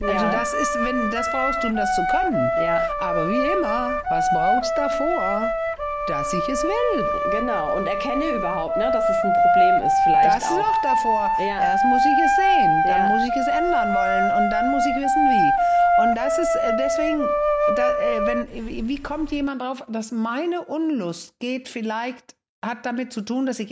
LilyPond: \new Staff \with { instrumentName = "flute" } { \time 4/4 \tempo 4 = 104 d''2 e''4 fis''4 | e''4 d''2 fis''4 | e''2 d''2~ | d''2. e''4 |
f''4 g''4 a''2 | g''2. f''4~ | f''2 g''4 f''4 | e''4.~ e''16 d''2~ d''16 | }